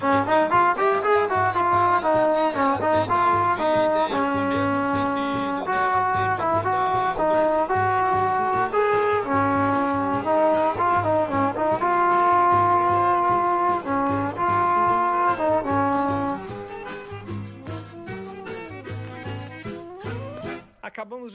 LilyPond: \new Staff \with { instrumentName = "trombone" } { \time 4/4 \tempo 4 = 117 cis'8 dis'8 f'8 g'8 gis'8 fis'8 f'4 | dis'4 cis'8 dis'8 f'4 dis'4 | cis'2. fis'4~ | fis'8 e'8 fis'4 dis'4 fis'4~ |
fis'4 gis'4 cis'2 | dis'4 f'8 dis'8 cis'8 dis'8 f'4~ | f'2. cis'4 | f'2 dis'8 cis'4. | }